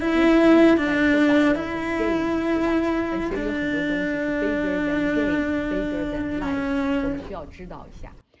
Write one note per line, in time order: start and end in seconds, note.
0.00 0.77 E4
0.77 1.55 D4
1.55 3.30 E4
3.34 6.41 D4
6.41 7.19 C#4